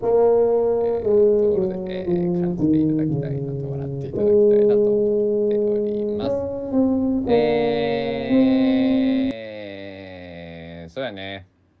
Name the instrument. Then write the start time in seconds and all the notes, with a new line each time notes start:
tuba
0.02 A#3
1.03 G#3
1.54 F#3
2.05 F3
2.59 D#3
3.09 C#3
4.16 G#3
6.22 C#4
6.71 C4
7.26 A#3
8.29 C4